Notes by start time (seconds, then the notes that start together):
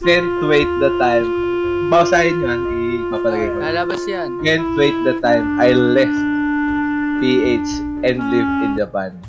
0.01 F4
4.55 E4
5.22 D4
8.15 C#4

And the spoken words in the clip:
Can't wait the time. Basahin yan, ipapalagay ko. Lalabas yan. Can't wait the time I left PH and lived in Japan.